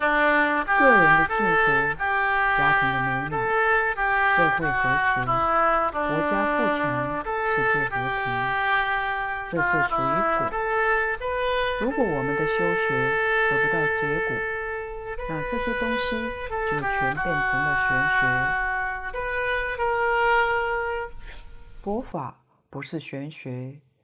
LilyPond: \new Staff \with { instrumentName = "oboe" } { \time 4/4 \tempo 4 = 91 d'4 g'4 a'4 g'4~ | g'4 a'4 g'4 fis'4 | e'4 d'2 a'4 | g'2~ g'8 f'8 e'4 |
a'4 b'4 a'2~ | a'2. b'4~ | b'4 a'8 g'8 fis'2~ | fis'4 b'4 ais'2 | }